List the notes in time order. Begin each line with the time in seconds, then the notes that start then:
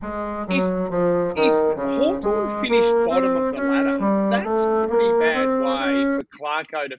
0.02 G#3
0.47 F#3
0.89 F3
1.35 D#3
1.75 C#3
2.22 G#3
2.68 A#3
3.09 C4
3.56 C#4
3.99 G3
4.43 A3
4.89 A#3
5.33 C4
5.79 C#4